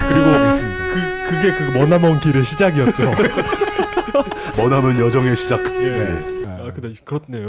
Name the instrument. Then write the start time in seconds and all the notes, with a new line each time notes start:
cello
0.00 C#4
0.58 F#4
1.83 G#4
4.61 F#4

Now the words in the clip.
그리고 알겠습니다. 그 그게 그 머나먼 길의 시작이었죠. 머나먼 여정의 시작. 예. 네. 아, 근데 그렇네요.